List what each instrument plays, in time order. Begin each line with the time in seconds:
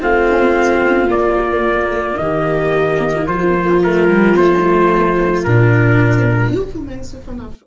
0.00 tuba A3, cello C4, viola F4, trumpet F5
1.07 tuba A#3, cello A#3, trumpet D5
2.17 tuba D#3, viola G4, trumpet D#5
3.26 tuba F3, viola F4, trumpet C5
3.83 cello A3, trumpet A#4
4.08 cello G3
4.36 cello A3, trumpet C5
5.43 tuba A#2, cello D4, trumpet A#4